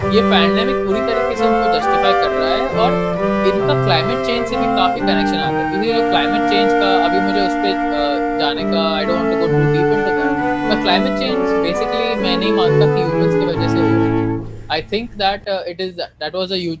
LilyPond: <<
  \new Staff \with { instrumentName = "flute" } { \time 4/4 \tempo 4 = 133 d''2 e''4 f''4 | g''8 f''8 e''4 d''2 | e''2 f''4 g''4~ | g''4 f''2.~ |
f''2. e''4~ | e''4 fis''2. | e''4 d''2 cis''4 | b'2 a'2 | }
  \new Staff \with { instrumentName = "viola" } { \time 4/4 b'2 c''2 | d''4 c''2 b'4 | c''2.~ c''8 ais'8~ | ais'1~ |
ais'1 | a'2. b'4~ | b'4 a'4 b'4. a'8~ | a'4 gis'4 e'2 | }
  \new Staff \with { instrumentName = "clarinet" } { \time 4/4 g'2. a'4 | g'2 a'4 g'4~ | g'2 c'4 d'4 | dis'4 d'2.~ |
d'1 | cis'4 d'2.~ | d'4 cis'4 b4 cis'8 e'8 | fis'8 b8 e'8 d'8 cis'2 | }
  \new Staff \with { instrumentName = "double bass" } { \time 4/4 g2 c'8 b8 a4 | b4 c'4 f4 g4 | c4 c'8 ais8 a4 g4 | dis4 ais2.~ |
ais2. g4 | a4 d4 d'8 cis'8 b8 a8 | g4 fis4 gis4 a4 | d4 e4 a,2 | }
>>